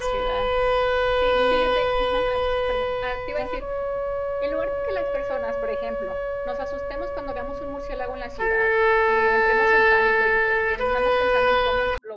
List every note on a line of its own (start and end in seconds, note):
0.00 3.59 B4
3.59 8.38 C#5
8.38 10.78 A4
10.78 11.98 B4